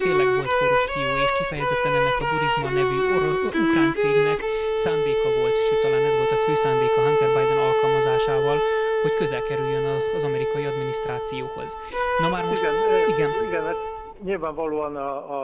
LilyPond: \new Staff \with { instrumentName = "violin" } { \time 4/4 \tempo 4 = 136 fis'4 b'4 cis''4. b'8~ | b'4 ais'4 fis'2 | e'4 gis'4 a'2~ | a'1~ |
a'1~ | a'1~ | a'2. b'4 | a'1 | }